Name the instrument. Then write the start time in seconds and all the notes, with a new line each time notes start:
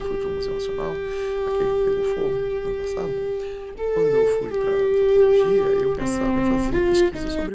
viola
0.00 G4
3.77 A4
4.50 G4
5.98 C4
6.73 F4
7.14 D#4